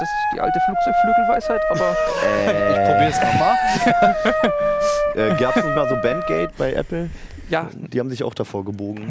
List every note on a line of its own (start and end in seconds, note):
0.00 0.34 G#5
0.37 0.72 F#5
0.72 1.40 F5
1.41 2.09 D#5
2.09 2.43 C#5
2.44 2.75 D#5
2.75 3.09 F5
3.09 3.77 F#5
3.78 4.12 F5
4.12 4.46 D#5
4.46 5.14 D5
5.15 6.52 D#5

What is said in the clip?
Das ist die alte Flugzeugflügelweisheit, aber Ich probiere es nochmal. Äh, Gab es nicht mal so Bandgate bei Apple? ja, Die haben sich auch davor gebogen.